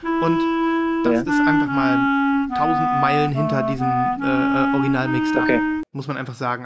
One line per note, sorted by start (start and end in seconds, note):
0.02 1.25 E4
1.25 1.66 D4
1.66 2.48 C#4
2.48 3.31 B3
3.33 3.75 A3
3.77 4.17 B3
4.17 5.00 C#4
5.02 5.83 D#4